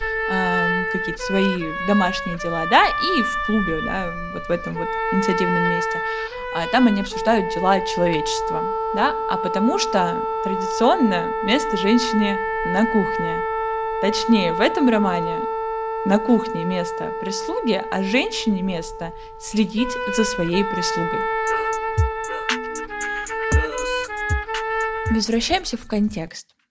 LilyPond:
\new Staff \with { instrumentName = "oboe" } { \time 4/4 \tempo 4 = 76 a'4. b'8 cis''4 d''4~ | d''2 a'2 | b'4 a'2.~ | a'1~ |
a'1~ | a'1~ | a'4 b'4 a'2~ | a'4 gis'8 a'8 b'8 gis'8 a'4 | }